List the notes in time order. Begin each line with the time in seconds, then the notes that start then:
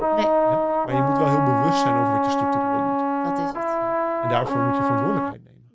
0.00 D#4
0.88 C#4
3.54 E4
4.48 C#4